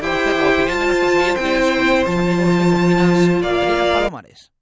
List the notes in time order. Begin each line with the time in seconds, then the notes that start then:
0.00 E4 G4 C5 G5
0.68 F4 A5
1.35 C4 E4 G5
2.06 F3 F4 A5
3.41 A#3 D5 F5